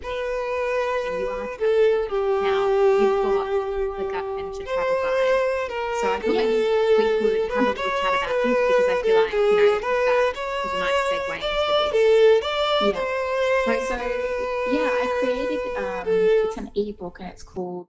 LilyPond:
\new Staff \with { instrumentName = "violin" } { \time 4/4 \tempo 4 = 116 b'2. a'4 | g'1~ | g'4 c''2 ais'4 | a'2~ a'8 b'8 cis''4 |
b'4. a'8 gis'4 b'4 | cis''2 d''4 a'4 | d''4 c''2 b'4~ | b'2. a'4 | }